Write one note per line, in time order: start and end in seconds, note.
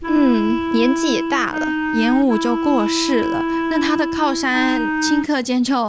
0.02 1.50 E4
1.50 2.25 D#4
2.27 4.50 E4
4.50 5.25 D#4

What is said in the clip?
嗯，年纪也大了，严武就过世了，那他的靠山顷刻间就